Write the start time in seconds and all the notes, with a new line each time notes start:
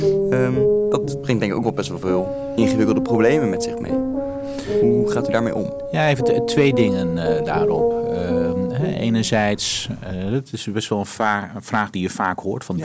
0.00 G3
0.53 G#3
1.03 C#3
2.07 C#4
2.59 C4
3.07 A#3
3.89 C4
4.13 C#4
4.68 G#3
5.19 C#4
6.19 A#3
6.70 B3
7.24 A#3
7.54 G#3
7.76 A#3
8.28 B3
8.79 F#3